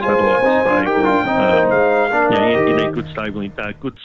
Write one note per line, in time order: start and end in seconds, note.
0.00 0.22 G#3
0.00 0.42 F4
0.00 0.84 C5
0.00 0.85 G#5
0.22 0.41 A#3
0.41 0.62 C4
0.41 0.65 D#4
0.66 0.86 D4
0.66 0.84 F4
0.84 1.07 D#4
0.84 1.04 G4
0.84 1.25 A#4
0.84 1.68 G5
1.04 1.24 D4
1.04 1.25 F4
1.24 1.45 C4
1.24 2.10 D#4
1.24 2.11 C5
1.49 1.70 A#3
1.69 2.11 G#3
1.69 2.31 F5
2.10 2.52 A#3
2.10 2.52 D4
2.10 2.94 A#4
2.31 2.94 D#5
2.52 2.96 D#3
2.52 2.94 G4